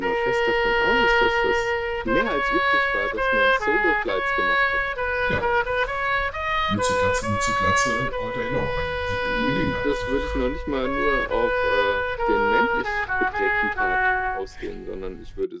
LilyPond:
\new Staff \with { instrumentName = "oboe" } { \time 4/4 \tempo 4 = 133 ais'1~ | ais'8 c''8 cis''2 c''4 | gis'4 cis''2 b'4 | ais'8 b'8 cis''4 dis''4 b'4 |
cis''2 b'2~ | b'1 | cis''4 b'2 ais'4~ | ais'8 gis'8 fis'8 gis'4 fis'4. | }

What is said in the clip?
mal fest davon aus, dass das mehr als üblich war, dass man Solo-Flights gemacht hat. Ja. Mütze, Glatze, Mütze, Glatze, all day long, bei jeder Gelegenheit. Das würde ich noch nicht mal nur auf äh, den männlich geprägten Part ausdehnen, sondern ich würde